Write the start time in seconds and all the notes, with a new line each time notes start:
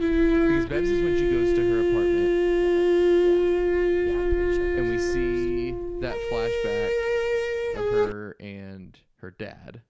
0.00 E4
0.72 F4
6.09 A#4
7.76 G#4